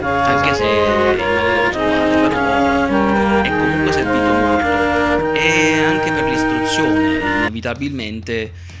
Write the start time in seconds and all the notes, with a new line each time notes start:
0.00 C#3 G#4 C#5 F5
0.58 G#3 C5 D#5
0.87 F#4
1.15 A#3 F4 A#4 C#5
1.71 C4 D#4 G#4 D#5
2.32 C#4 F5
2.88 G3 A#4 G5
3.16 A#3
3.45 D#3 D#4 G#4
3.76 G4
4.02 G#3 C5 F5
4.61 A#3 D4 A#4
5.17 D#3 D#4 G5
6.35 D#4
6.96 A#5
7.21 D4 F4